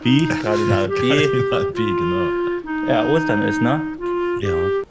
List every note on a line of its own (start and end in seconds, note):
0.00 0.43 D#4
0.43 0.87 F4
0.87 1.73 G4
1.73 2.61 F4
2.63 3.95 D#4
3.98 4.41 F4
4.41 4.84 G4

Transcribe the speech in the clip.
B. Kardinal B. Kardinal B, genau. Ja, Ostern ist, ne? Ja,